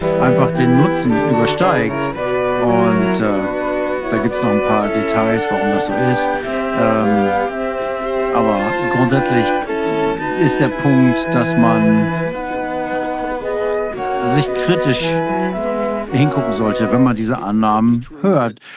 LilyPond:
<<
  \new Staff \with { instrumentName = "flute" } { \time 4/4 \tempo 4 = 112 e'4 g'4 a'4 b'8 cis''8 | d''4 cis''4 b'4. cis''8 | d''4 e''4 fis''4 g''4 | e''4 f''4 e''2 |
a''4 g''4 a''2 | gis''2. fis''4~ | fis''4 dis''4 fis''4 dis''4 | gis''4 e''4 fis''8 e''8 dis''4 | }
  \new Staff \with { instrumentName = "violin" } { \time 4/4 b4 e'4 g'8 fis'8 gis'8 ais'8 | b'4 ais'4 fis'2 | b'4 a'2 g'4~ | g'2. c''4~ |
c''4 b'4 a'4 b'4~ | b'1~ | b'2 cis''4 b'4~ | b'2 fis'2 | }
  \new Staff \with { instrumentName = "horn" } { \time 4/4 g4 b4 d'4. e'8 | fis'4. e'8 d'4. e'8 | fis'4 e'4 d'2 | c'4 g4 c'4 g'4 |
f'2 e'4 fis'4 | e'2. dis'4~ | dis'4 gis'4 fis'2 | e'4 b4 cis'4 b4 | }
  \new Staff \with { instrumentName = "cello" } { \time 4/4 e2 d4 cis4 | b,4 fis4 b2~ | b4 cis'4 d'4 b4 | c'4 b4 c'2 |
f'4 d'4 cis'4 dis'4 | e'4 e2 b4~ | b2 ais4 b4 | e8 fis8 gis4 ais4 b4 | }
>>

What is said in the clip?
einfach den Nutzen übersteigt. Und äh, da gibt es noch ein paar Details, warum das so ist. Ähm, aber grundsätzlich ist der Punkt, dass man sich kritisch hingucken sollte, wenn man diese Annahmen hört.